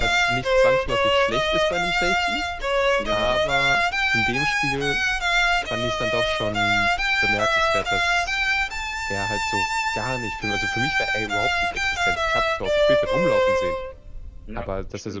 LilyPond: \new Staff \with { instrumentName = "violin" } { \time 4/4 \tempo 4 = 138 f''4 c''4 cis''4 dis''4 | f''2 cis''4 dis''4 | f''4 g''4 gis''4 fis''4 | f''4 dis''2 f''4 |
g''4 e''4 f''4 g''4 | a''1 | g''2 f''4 g''8 f''8 | e''4 d''4 c''2 | }